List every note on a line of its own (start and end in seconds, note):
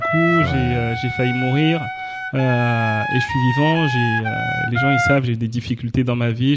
0.00 0.46 E5
0.46 2.35 F#5
2.36 3.28 G#5
3.28 3.74 A#5
3.74 4.22 G#5
4.23 4.71 F#5
4.74 5.18 F5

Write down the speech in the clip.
cou, Ouais. j'ai euh, j'ai failli mourir. Et je suis vivant. J'ai les gens ils savent j'ai des difficultés dans ma vie.